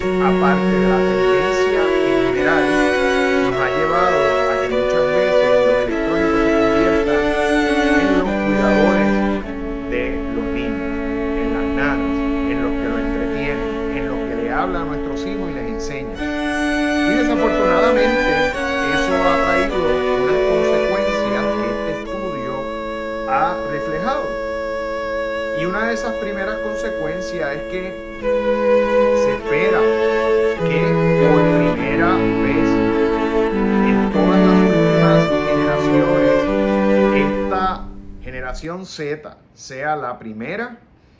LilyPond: <<
  \new Staff \with { instrumentName = "violin" } { \time 4/4 \tempo 4 = 51 cis''2 fis''4 e''4 | d''4 e''4 fis''4 g''4 | e''1~ | e''4.~ e''16 fis''4 e''8 g''8 fis''16~ |
fis''16 e''8 d''2 cis''4~ cis''16~ | cis''1 | b'4 cis''4 b'4 a'4~ | a'4 d''4. c''8 b'4 | }
  \new Staff \with { instrumentName = "violin" } { \time 4/4 ais'2 b'4 cis''4 | b'4 a'2 b'4 | a'1~ | a'2~ a'8. b'4 cis''16~ |
cis''8. b'2 a'4~ a'16~ | a'1 | b'4 a'4 gis'4 e'4~ | e'4 d'8 e'8 fis'4 g'4 | }
  \new Staff \with { instrumentName = "viola" } { \time 4/4 fis'1~ | fis'4 e'4 d'8 cis'8 d'4 | cis'1~ | cis'4.~ cis'16 d'2 cis'16~ |
cis'8. fis'4 e'2~ e'16~ | e'1~ | e'2~ e'8 d'8 cis'4~ | cis'8 b8 a4 d'2 | }
  \new Staff \with { instrumentName = "cello" } { \time 4/4 fis4 fis'8 e'8 d'8 cis'8 ais4 | b4 cis'4 d'4 g4 | a1~ | a4.~ a16 d'4 b4 ais16~ |
ais8. b8 a8 gis4 a4~ a16~ | a1 | gis4 a4 e4 a,4 | a8 g8 fis8 e8 d4 g4 | }
>>